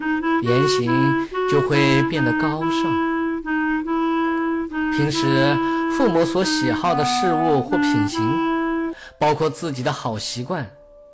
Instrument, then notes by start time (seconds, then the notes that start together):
clarinet
0.00 D#4
0.21 E4
0.43 F#4
0.83 E4
1.31 F#4
1.70 E4
2.12 D#4
2.57 E4
3.42 D#4
3.83 E4
4.68 D#4
5.11 E4
6.39 D#4
6.82 B3
7.67 D4
8.11 E4